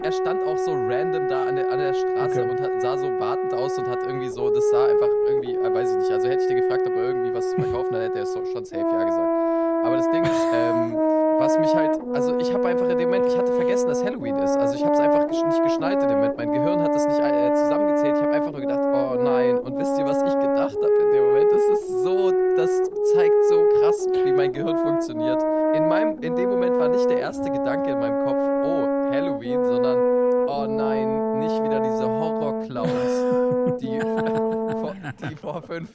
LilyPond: \new Staff \with { instrumentName = "horn" } { \time 4/4 \tempo 4 = 55 fis'1 | gis'4 fis'2. | e'2 dis'4 b4~ | b4 cis'8 d'8 e'8 cis'8 d'4~ |
d'4 cis'8 b8 cis'4 gis'4 | fis'4 gis'4 fis'8 e'8 dis'4 | b4 cis'2 b4 | a2 b4 a4 | }